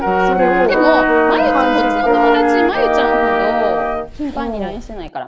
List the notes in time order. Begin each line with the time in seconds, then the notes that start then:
0.00 F#3 F#4 A#4 F#5
0.36 F4 G#4
0.68 B3 D#4 F#4 D#5
1.07 A#3
1.36 G#3 B4 F5
2.03 A#3 D4 A#4
2.41 G#4
2.72 D#3 A#3 G4 D#5